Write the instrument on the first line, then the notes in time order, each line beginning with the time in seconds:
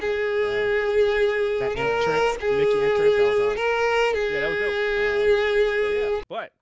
violin
0.00 G#4
1.76 A#4
2.40 G#4
3.56 A#4
4.13 G#4